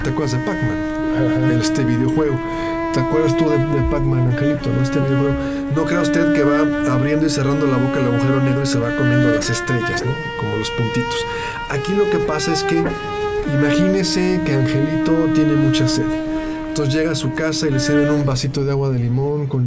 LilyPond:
\new Staff \with { instrumentName = "cello" } { \time 4/4 \tempo 4 = 105 dis'1 | e'2.~ e'8 d'8 | cis'2 d'2~ | d'4 cis'2~ cis'8 d'8~ |
d'8 f'4 ais'2~ ais'8~ | ais'8 gis'4 g'4 gis'4 d'8~ | d'8 dis'2.~ dis'8~ | dis'2. d'4 | }